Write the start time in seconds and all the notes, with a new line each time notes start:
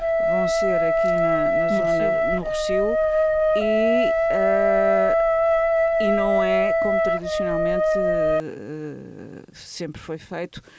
0.00 E5
2.42 D#5
3.59 E5
7.22 D#5